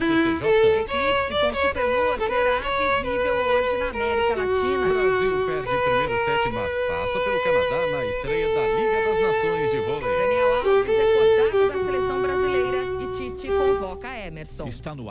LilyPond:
\new Staff \with { instrumentName = "violin" } { \time 4/4 \tempo 4 = 138 e'4 a'4 cis''4 d''8 cis''8 | b'4 a'16 b'8. cis''4 b'4~ | b'4 ais'4 fis'2~ | fis'4 b'4 ais'4 b'4~ |
b'2. a'4~ | a'2. b'4~ | b'8 g'8 a'4. g'8 fis'4~ | fis'2. g'4 | }